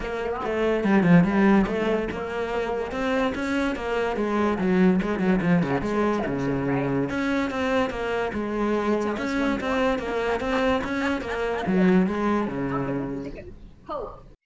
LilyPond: \new Staff \with { instrumentName = "cello" } { \time 4/4 \tempo 4 = 144 ais4 a4 g8 f8 g4 | a4 ais2 c'4 | cis'4 ais4 gis4 fis4 | gis8 fis8 f8 cis8 gis4 cis4~ |
cis4 cis'4 c'4 ais4 | gis2 cis'4 c'4 | ais4 c'4 cis'4 ais4 | fis4 gis4 cis2 | }